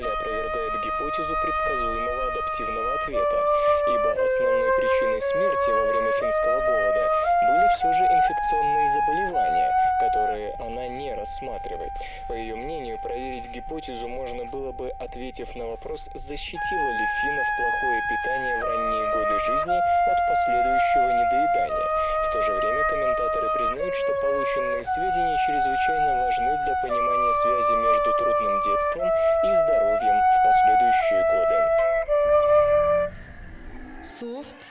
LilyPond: \new Staff \with { instrumentName = "flute" } { \time 4/4 \tempo 4 = 58 dis''2. d''4 | c''4 cis''4 dis''4 f''8 fis''8 | gis''4 fis''4 g''2~ | g''1 |
gis''2 dis''4 f''4~ | f''4 dis''2 cis''4 | fis''2 d''2 | e''4 fis''4 e''4 d''4 | }